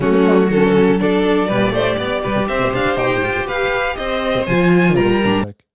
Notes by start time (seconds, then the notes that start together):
0.00 F#3 A3 C#4 F#4
0.46 F#4 A4
0.53 C#4
0.99 D4 A4 D5
1.47 G3 G4 B4
1.70 A3 C5
1.96 B3 D5
2.23 G3 B4
2.48 C4 C5 E5
2.72 D4 F5
2.96 D#4 G5
3.22 F4
3.46 G4 B4 F5
3.96 C4 C5 D#5
4.46 F3 F4 G#5
4.94 G3 A#4 A#5
5.24 D4